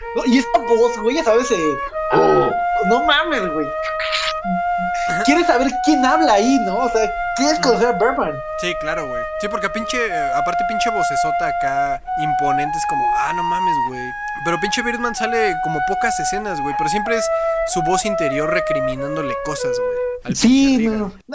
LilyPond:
\new Staff \with { instrumentName = "flute" } { \time 4/4 \tempo 4 = 95 ais'2 cis''4 dis''4 | f''4 dis''2 f''4~ | f''4 fis''4 f''2~ | f''4 dis''2. |
f''2. fis''4 | gis''4 ais''4 gis''2 | fis''2 gis''4 e''4 | fis''8 e''8 dis''4 cis''4 b'4 | }